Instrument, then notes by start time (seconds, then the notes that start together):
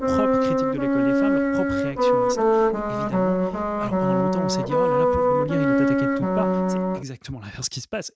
bassoon
0.00 C4
0.76 C#4
1.96 B3
2.35 A3
2.71 G#3
3.11 F#3
3.52 G#3
3.90 F#3
4.68 B3
5.47 C#4
6.20 F#3